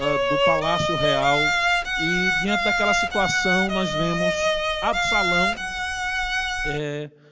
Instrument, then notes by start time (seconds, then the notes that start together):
violin
0.00 C#5
0.61 D#5
1.22 F5
1.84 F#5
2.47 F5
3.11 F#5
3.68 D#5
4.92 F5
5.56 F#5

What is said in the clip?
do Palácio Real. E diante daquela situação, nós vemos Absalão é,